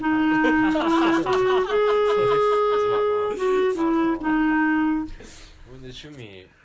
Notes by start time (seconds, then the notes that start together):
0.00 D#4
0.80 E4
1.23 F#4
1.67 G#4
3.36 F#4
3.74 E4
4.20 D#4